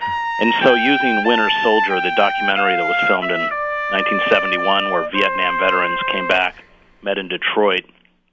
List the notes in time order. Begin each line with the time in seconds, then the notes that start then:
0.00 A#5
0.60 G5
1.24 A5
1.89 G5
2.55 F5
3.21 E5
3.50 D5
5.13 C5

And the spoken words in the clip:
And so, using Winter Soldier, the documentary that was filmed in 1971, where Vietnam veterans came back, met in Detroit,